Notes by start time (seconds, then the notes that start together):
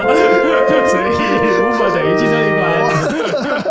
0.00 A3 F4 C5 F5
0.51 D#5
1.01 A#3 A#4 D5
2.00 D#3 G4 D#5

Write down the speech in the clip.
所以 Uber 等于汽车旅馆。